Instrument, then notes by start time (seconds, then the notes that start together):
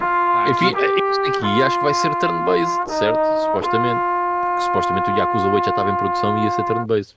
trombone
0.00 F4
0.74 G4
1.43 F4
2.88 D#4
3.62 F4